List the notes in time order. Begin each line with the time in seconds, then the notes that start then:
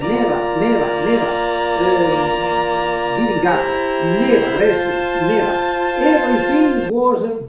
0.00 A#3 F4 D5 A#5
3.45 E4 G4 C5
4.60 F4 A5